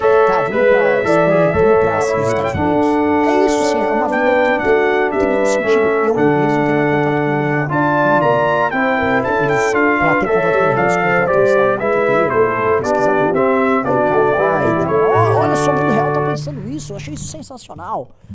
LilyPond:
<<
  \new Staff \with { instrumentName = "trumpet" } { \time 4/4 \tempo 4 = 117 e''1~ | e''8 fis''16 g''16 fis''2. | g''4 fis''4 e''2 | fis''2. a''4 |
ais''4 g''4 a''8 g''8 f''4 | e''4 f''4 d''4 e''4 | c''4 d''4 e''4 d''4~ | d''4 cis''4 d''2 | }
  \new Staff \with { instrumentName = "horn" } { \time 4/4 cis''4 b'8 cis''8 d''4 cis''4~ | cis''4 a'2. | b'4 fis'4 b'4 a'4~ | a'2. d''4~ |
d''4 c''8 ais'8 a'4. b'8 | cis''4 d''8 c''4. b'4 | a'4 g'2 fis'4 | b'8 a'16 g'16 a'2. | }
  \new Staff \with { instrumentName = "trombone" } { \time 4/4 a'4 b'4 a'8 gis'8 a'4 | e'4 d'2.~ | d'2. cis'4 | d'2. f'4~ |
f'4 e'2 f'4 | a'2 g'4 e'4~ | e'4 d'4 c'4 d'4 | e'4. fis'16 g'16 fis'2 | }
  \new Staff \with { instrumentName = "tuba" } { \time 4/4 a4 gis4 e4 a4~ | a4 d'2 cis'4 | b4 a4 g4 a4 | d2. d'4 |
ais4 c'4 cis'4 d'4 | a8 g8 f4 g4 gis4 | a4 b4 c'4 b8 a8 | g8 e8 a8 a,8 d2 | }
>>